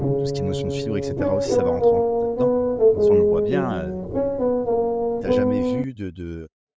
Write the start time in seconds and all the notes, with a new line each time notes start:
0.00 C#3
1.18 C#4
1.50 B3
1.79 A#3
2.36 B3
2.79 A3
2.96 G#3
3.50 F#3
4.14 C#4
4.38 B3
4.65 A#3
5.26 B3